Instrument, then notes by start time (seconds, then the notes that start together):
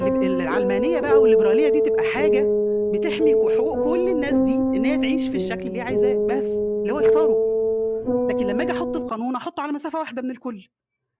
tuba
0.00 C4
0.51 B3
1.07 A3
2.16 G#3
3.18 A3
3.73 B3
4.29 C4
5.33 F#3
5.89 G#3
6.97 A3
8.05 B3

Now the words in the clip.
العلمانية بقى والليبرالية دي تبقى حاجة بتحمي حقوق كل الناس دي إن هي تعيش في الشكل اللي هي عايزاه بس اللي هو يختاره. لكن لما أجي أحط القانون أحطه على مسافة واحدة من الكل.